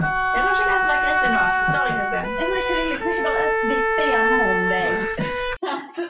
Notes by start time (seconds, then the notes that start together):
0.00 F#4
2.22 B4
3.00 A4
5.18 B4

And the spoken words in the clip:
Det var ikke greit å være Kristin da. Sorry, Kristin. Ja, men jeg kunne liksom ikke bare svippe hjemme om deg. Nei,